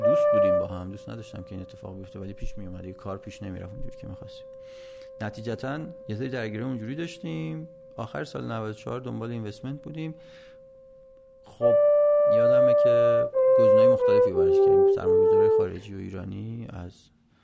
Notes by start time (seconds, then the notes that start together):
0.00 D5
0.68 C5
11.61 D5
13.33 C5
13.98 B4
14.32 G4
15.02 A4